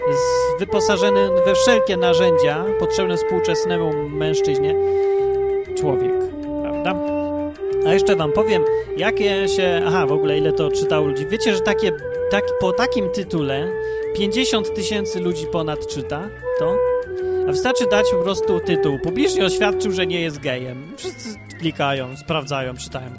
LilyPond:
\new Staff \with { instrumentName = "horn" } { \time 4/4 \tempo 4 = 95 b'4 a'8 b'8 c''4 b'4 | a'2~ a'8 g'4.~ | g'4 fis'4 d'2 | g'4 a'4 g'2~ |
g'2 a'4 b'4~ | b'4 a'2.~ | a'2 b'4 fis'4 | b'4 a'8 g'8 fis'2 | }